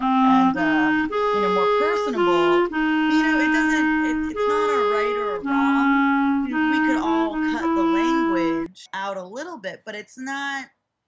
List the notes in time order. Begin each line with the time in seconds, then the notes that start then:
0.00 C4
0.54 D#4
1.09 G#4
2.14 F4
2.70 D#4
4.33 G#4
5.41 C#4
6.49 D#4
7.01 E4
7.29 D#4
7.58 E4